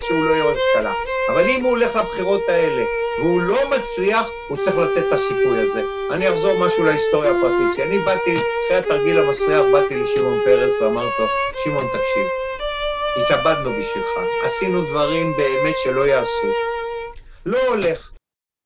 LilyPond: \new Staff \with { instrumentName = "violin" } { \time 4/4 \tempo 4 = 112 ais'4 c''8 ais'8 c''4 ais'4~ | ais'1~ | ais'8 g'2. a'8~ | a'4. f'4 ais'4.~ |
ais'8 gis'4 g'4 gis'4.~ | gis'8 cis''4 c''2 d''8~ | d''4. ais'2~ ais'8 | c''2 ais'2 | }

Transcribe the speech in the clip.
שהוא לא יהיה ממשלה. אבל אם הוא הולך לבחירות האלה והוא לא מצליח, הוא צריך לתת את הסיכוי הזה. אני אחזור משהו להיסטוריה הפרטית שלי. אני באתי, אחרי התרגיל המסריח, באתי לשמעון פרס ואמרתי לו, שמעון, תקשיב, התאבדנו בשבילך, עשינו דברים באמת שלא יעשו. לא הולך,